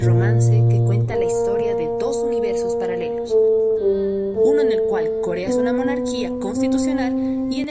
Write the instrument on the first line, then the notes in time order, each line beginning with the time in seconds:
tuba
0.00 A#2
1.10 A#3
3.27 A3
3.79 G3
4.33 A3
5.45 B3
6.55 C4